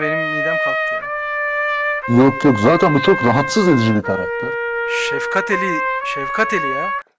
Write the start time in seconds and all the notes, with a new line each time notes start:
0.00 D#5
1.01 D5
2.02 C5
4.04 A#4
5.51 C5
6.00 C#5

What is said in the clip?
Benim midem kalktı ya. Yok yok zaten bu çok rahatsız edici bir karakter. Şefkat Eli, Şefkat Eli ya.